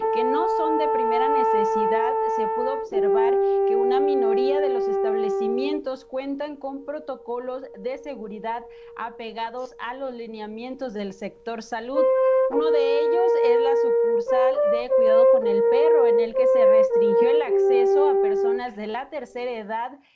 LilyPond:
\new Staff \with { instrumentName = "horn" } { \time 4/4 \tempo 4 = 103 a'1~ | a'4 g'2.~ | g'2 ais'2~ | ais'1~ |
ais'1~ | ais'8 c''4 ais'2~ ais'8~ | ais'8 c''8 d''8 c''4 ais'4. | c''4 ais'4 g'2 | }